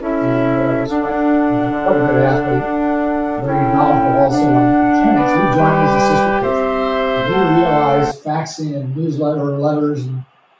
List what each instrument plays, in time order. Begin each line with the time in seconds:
0.00 bassoon C#4, clarinet E4, oboe A4, flute E5
0.88 bassoon D4, clarinet D4, flute F#5
1.70 bassoon D3
2.57 bassoon D4
3.44 bassoon C#4, clarinet E4, flute G5
4.27 clarinet D4, bassoon D4, flute F#5
5.14 bassoon B3, oboe D5
5.35 flute G5
5.56 bassoon G3, clarinet G4, oboe B4
6.41 bassoon C4, oboe C5, flute E5
7.24 clarinet A4, flute F#5
7.31 bassoon A3